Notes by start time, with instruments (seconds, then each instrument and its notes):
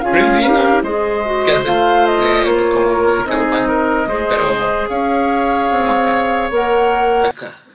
0.00 bassoon C#4, clarinet F4, oboe G#4, flute F5
0.42 clarinet G4, oboe A#4
0.82 bassoon G#3, clarinet G#4, oboe C5, flute D#5
1.25 clarinet F#4
1.64 bassoon A3, clarinet F4, flute F5
2.06 flute D#5
2.43 bassoon A#3, flute C#5
2.88 oboe A#4
3.24 bassoon C4, clarinet D#4, oboe G#4, flute D#5
3.67 oboe A#4
4.06 bassoon G#3, clarinet G#4, oboe C5
4.88 bassoon C#4, oboe C#5, flute F5
5.70 bassoon C4
6.50 bassoon A#3, clarinet A#4, flute F#5